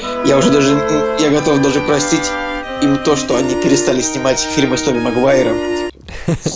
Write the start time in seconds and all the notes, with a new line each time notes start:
0.00 G#3 B3 E4 B4
0.65 A3 C5
1.33 B3 D4 G4 G5
1.97 F5
2.62 C4 D#5
3.28 D4 F4 A#4 A#5
3.95 D#4 G5
4.93 G#5
5.28 D4 F4 A#5